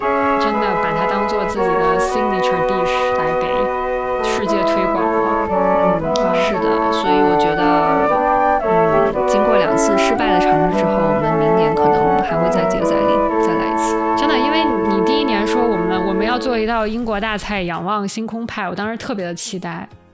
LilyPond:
<<
  \new Staff \with { instrumentName = "flute" } { \time 4/4 \tempo 4 = 115 e''2. cis''4 | dis''1~ | dis''8 e''4 cis''4 d''4 e''8~ | e''8 cis''4 fis''2 g''8~ |
g''8 e''4 d''4 e''4 fis''8~ | fis''8 e''2 fis''4 e''8~ | e''8 d''4 cis''2~ cis''8~ | cis''1 | }
  \new Staff \with { instrumentName = "flute" } { \time 4/4 cis''4 b'2 cis''4 | b'1~ | b'4. a'2 b'8~ | b'8 a'2 d''4.~ |
d''8 cis''4 b'4 a'8 g'8 fis'8~ | fis'8 b'4 a'2 gis'8 | ais'8 b'4 a'2~ a'8~ | a'1 | }
  \new Staff \with { instrumentName = "saxophone" } { \time 4/4 gis'2. fis'4~ | fis'1~ | fis'8 e'2 cis'4 b8~ | b8 e'4 d'4 a'4 d'8~ |
d'8 a'8 g'8 fis'4 e'4 d'8~ | d'4. cis'4 d'8 cis'8 b8~ | b8 e'2.~ e'8~ | e'1 | }
  \new Staff \with { instrumentName = "bassoon" } { \time 4/4 cis'4 gis2 ais4 | b1 | a8 gis4 a8 gis8 fis4 gis8~ | gis8 a4 d4 d'8 cis'8 b8~ |
b8 a4 b4 cis'4 d'8~ | d'8 g4 a4 d4 e8 | fis8 gis4 a2~ a8~ | a1 | }
>>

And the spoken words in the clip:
真的把它当做自己的 signature dish 来给 世界推广了。嗯，是的，所以我觉得，嗯，经过两次失败的尝试之后，我们明年可能还会再接再厉，再来一次。真的，因为你第一年说我们我们要做一道英国大菜——仰望星空派，我当时特别的期待。